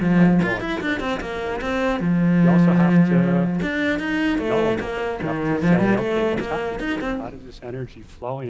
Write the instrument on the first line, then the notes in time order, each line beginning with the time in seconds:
cello
0.00 F3
0.42 F4
0.60 E4
0.80 D4
1.00 C4
1.20 A#3
1.61 C4
1.99 F3
3.62 D4
3.99 D#4
4.38 A3
4.80 A#3
5.22 D#3
5.62 F3
5.79 G3
5.97 A3
6.40 A#3
6.79 D#4
7.00 C4